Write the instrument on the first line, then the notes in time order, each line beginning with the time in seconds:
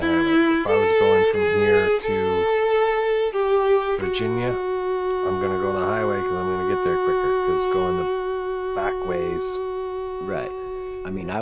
violin
0.01 E4
0.67 A4
1.33 G#4
2.02 A4
3.32 G4
4.02 F#4